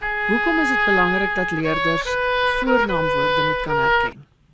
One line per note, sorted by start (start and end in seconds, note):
0.01 1.63 G#4
1.63 2.04 C#5
2.05 2.66 B4
2.66 2.87 A#4
2.88 3.68 B4
3.68 4.09 A#4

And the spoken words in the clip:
Hoekom is dit belangrik dat leerders voornaamwoorde moet kan herken?